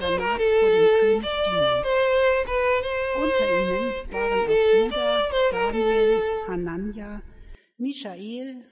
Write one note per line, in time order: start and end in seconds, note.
0.00 0.18 C5
0.18 0.38 A#4
0.38 1.20 A4
1.22 1.83 D5
1.83 2.45 C5
2.47 2.82 B4
2.82 4.05 C5
4.12 4.48 A#4
4.48 4.89 A4
4.91 5.31 D5
5.31 5.52 C5
5.52 5.72 A#4
5.73 6.55 A4